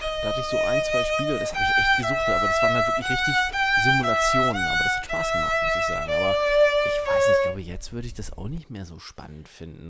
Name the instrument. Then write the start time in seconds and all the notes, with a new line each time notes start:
violin
0.00 D#5
1.54 G5
2.02 E5
3.01 F#5
3.52 G5
4.03 E5
4.53 F#5
5.09 E5
6.07 D5
7.05 C#5